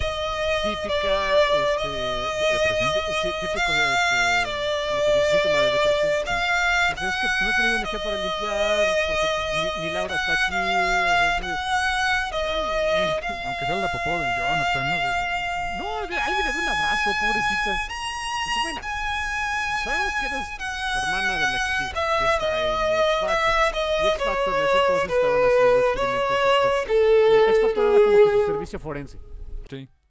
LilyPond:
\new Staff \with { instrumentName = "violin" } { \time 4/4 \tempo 4 = 67 dis''4 d''4 dis''2 | f''4 d''2 f''8. fis''16~ | fis''8. dis''2~ dis''8 fis''8 f''16~ | f''8. fis''4 dis''4 f''4~ f''16~ |
f''2 gis''2 | ais''4 gis''2 fis''4~ | fis''8 e''8 dis''4 e''8 dis''8 cis''4 | b'4 cis''4 a'4 gis'4 | }